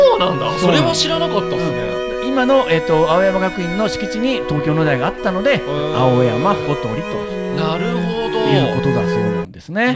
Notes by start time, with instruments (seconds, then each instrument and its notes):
0.00 cello A#3, viola F#4, violin C#5
0.86 cello B3, violin B4 D#5
2.56 viola D#4, violin F#5
4.28 violin F#4 B4
5.14 viola F#4, violin B4 D#5
6.46 cello A#3
6.86 cello G#3, viola G#4
7.28 cello F#3
7.70 cello F3, violin F5
7.96 violin G#5
8.15 cello D#3, viola F#4, violin A#4
8.58 cello F3, viola G#4, violin B4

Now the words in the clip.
うなんだ。それは知らなかったっすね。だ今の、えー、と青山学院の敷地に東京農大があったので、ー。青山ほとりと。なるほど。いうことだそうなんですね。